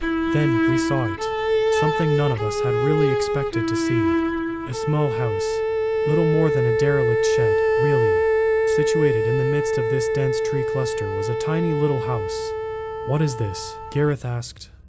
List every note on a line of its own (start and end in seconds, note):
0.01 1.18 E4
1.18 2.35 A4
2.37 3.52 G#4
3.52 4.70 E4
4.71 14.12 A4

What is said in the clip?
Then we saw it. Something none of us had really expected to see. A small house, little more than a derelict shed, really. Situated in the midst of this dense tree cluster was a tiny little house. What is this? Gareth asked.